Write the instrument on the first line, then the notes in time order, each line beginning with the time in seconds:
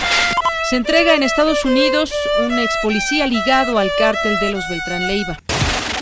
violin
0.00 F5
0.40 E5
0.84 D5
1.22 E5
1.46 D5
1.63 C5
2.10 D5
2.49 E5
2.88 G5
3.33 E5
3.75 D5
4.12 E5
4.54 F#5